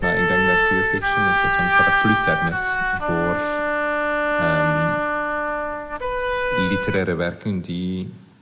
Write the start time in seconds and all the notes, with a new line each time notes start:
0.02 A4
1.00 G4
2.50 F#4
3.00 D4
6.00 B4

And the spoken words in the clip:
Maar ik denk dat queer fiction een soort van paraplu-term is voor um, literaire werken die...